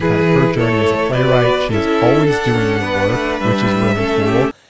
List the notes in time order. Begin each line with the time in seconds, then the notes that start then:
0.00 E3 E4 G#4 B4
0.54 A3 A4 C#5
1.10 B3 F#4 B4 D5
1.69 C#4 E4 A4 E5
2.26 D4 F#5
2.53 C#4
2.80 B3 B4
3.12 A3
3.39 G3 E5
3.95 A3 C#4 A4
4.24 G4